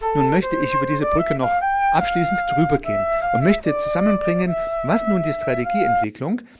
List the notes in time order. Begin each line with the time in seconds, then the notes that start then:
0.01 A4
0.41 C5
1.00 D5
1.18 E5
1.41 F5
1.60 G5
1.99 F5
2.84 E5
3.21 F5
3.40 E5
3.64 D5
4.45 E5
5.64 F5